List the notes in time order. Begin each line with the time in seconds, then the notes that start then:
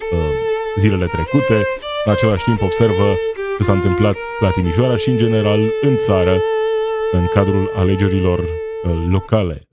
0.00 A4
1.05 A#4
1.27 C5
1.82 D5
2.07 C5
2.35 A#4
2.57 A4
3.36 G4
3.61 F4
4.13 A#4
4.64 A4